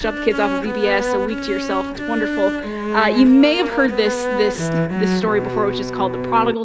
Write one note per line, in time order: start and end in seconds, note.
0.01 0.31 D4
0.31 0.63 C#4
0.65 1.29 B3
1.29 1.94 C#4
1.97 2.63 D4
2.63 3.26 G#3
3.26 3.89 A#3
3.89 4.54 B3
4.57 4.90 E3
4.90 5.22 F#3
5.25 6.54 B2